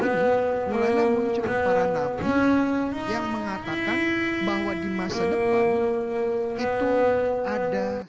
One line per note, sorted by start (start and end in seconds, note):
0.00 0.71 B3
0.71 1.44 A#3
1.46 2.19 B3
2.21 2.92 C#4
2.92 3.63 D#4
3.63 5.10 E4
5.12 6.58 A#3
6.58 8.02 B3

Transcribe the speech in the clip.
ini, mulailah muncul para nabi yang mengatakan bahwa di masa depan itu ada